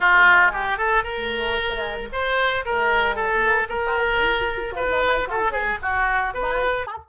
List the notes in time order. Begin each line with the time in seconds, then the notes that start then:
0.00 F4
0.53 G4
0.77 A4
1.03 A#4
2.12 C5
2.65 A#4
3.15 A4
3.68 A#4
4.76 B4
5.30 A4
5.52 G#4
5.82 F#4
6.34 B4